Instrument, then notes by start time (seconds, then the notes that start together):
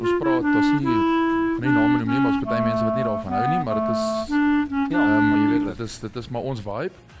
clarinet
0.00 F4
0.20 E4
0.40 D4
0.82 E4
1.60 D4
2.03 C#4
2.42 A3
3.27 B3
3.65 A3
4.27 D4
4.67 C#4
4.89 D4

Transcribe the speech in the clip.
ons praat, daar's nie gaan nie name noem nie, maar daar's baie mense wat nie daarvan hou nie, maar dit is ja, um, jy weet dit is dit is maar ons vibe.